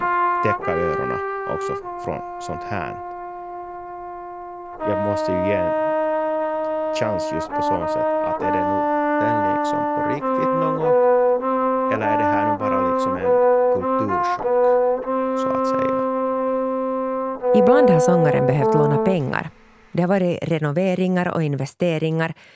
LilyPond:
\new Staff \with { instrumentName = "trombone" } { \time 4/4 \tempo 4 = 100 f'4 g'2 f'4~ | f'1 | dis'1~ | dis'8 d'8 dis'4 d'2~ |
d'4 c'4 b4 c'4 | d'4 c'4 b4 c'8 f'8 | b4 c'2.~ | c'4 b2 a4 | }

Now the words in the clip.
täcka öronen också från sånt här. Jag måste ju ge en chans just på sånt sätt att är det nu den liksom på riktigt något eller är det här nu bara liksom en kulturchock, så att säga? Ibland har sångaren behövt låna pengar. Det har varit renoveringar och investeringar,